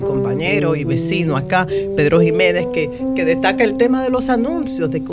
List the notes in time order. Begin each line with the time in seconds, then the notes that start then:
0.00 G3
0.44 D3
0.83 E3
1.27 F#3
1.68 G3
2.13 A3
2.56 B3
2.98 C4